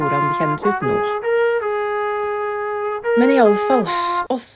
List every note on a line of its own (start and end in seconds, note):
0.00 0.59 F4
0.63 0.81 F#4
0.81 1.22 G#4
1.22 1.61 A#4
1.61 3.03 G#4
3.03 3.43 A#4
3.44 3.85 G#4
3.86 4.26 F4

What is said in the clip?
hvordan det kjennes ut nå. Men iallfall, oss